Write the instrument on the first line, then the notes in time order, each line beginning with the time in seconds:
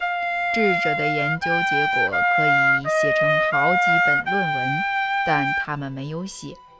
trumpet
0.00 F5
1.41 G5
2.11 F5
2.84 D#5
3.52 F5
4.25 G5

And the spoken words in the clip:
智者的研究结果可以写成好几本论文，但他们没有写，